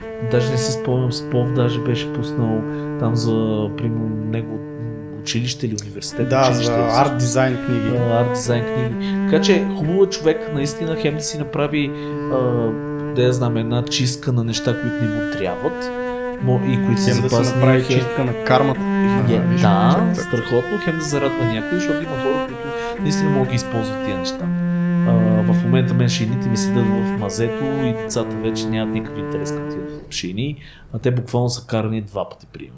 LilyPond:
\new Staff \with { instrumentName = "cello" } { \time 4/4 \tempo 4 = 64 a4 d2.~ | d2~ d8 d'4. | cis'8 b8 a8 g4 a4.~ | a8 d2. d'8~ |
d'8 b4 g4 c'8 ais8 a8 | g8 f4 f'4 e'8 d'8 c'8 | ais8 g8 c'4 f2 | g4 a4 a,4 d4 | }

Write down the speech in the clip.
даже не си спомням, Спов даже беше пуснал там за, примерно, него училище или университет. да, училище, за арт дизайн книги. а, арт дизайн книги. Така че хубаво е човек наистина хем да си направи а, да я знам, една чистка на неща, които не му трябват и които са Хем да се запасни. направи хем- чистка на кармата. Е, виж, да, цък, цък, страхотно, хем да зарадва някой, защото има хора, които наистина могат да използват тия неща. А, в момента мен шините ми седат в мазето и децата вече нямат никакъв интерес към тия шини, а те буквално са карани два пъти прием.